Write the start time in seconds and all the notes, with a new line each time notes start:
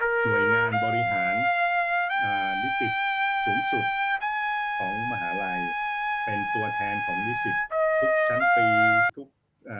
0.00 A#4
0.71 F5
2.09 G5
4.20 G#5
7.70 D#5
8.40 F5